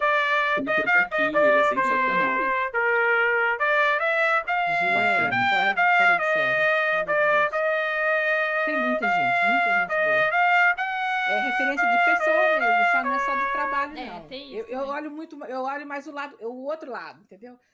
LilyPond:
\new Staff \with { instrumentName = "trumpet" } { \time 4/4 \tempo 4 = 138 d''4. dis''8 f''8 dis''8 d''4 | c''2~ c''16 ais'4.~ ais'16~ | ais'16 d''4 e''4 f''4.~ f''16~ | f''16 g''4 f''4 dis''4.~ dis''16~ |
dis''16 d''4 dis''2~ dis''8.~ | dis''8. f''2 dis''4 f''16~ | f''8. fis''2~ fis''16 f''4 | dis''4 f''4 cis''2 | }